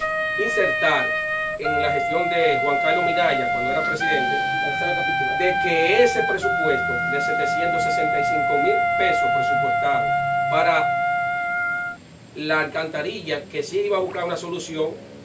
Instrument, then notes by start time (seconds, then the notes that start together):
trumpet
0.00 D#5
1.63 F5
3.99 G5
6.40 F5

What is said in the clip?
insertar en la gestión de Juan Carlos Minaya, cuando era presidente, de que ese presupuesto de 765 mil pesos presupuestados para la alcantarilla, que sí iba a buscar una solución